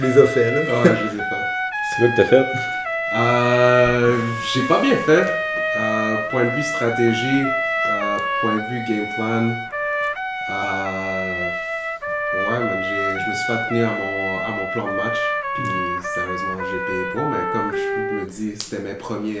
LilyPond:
\new Staff \with { instrumentName = "trumpet" } { \time 4/4 \tempo 4 = 105 e''2 fis''4 gis''4 | fis''4 e''4 dis''4 cis''4~ | cis''4 dis''2 e''4 | fis''4 e''4 cis''4 fis''4~ |
fis''4 d''8. fis''4~ fis''16 e''4~ | e''4 d''4 e''4 fis''4 | e''2 d''4 cis''4 | d''8 cis''8 b'4 a'4 g'4 | }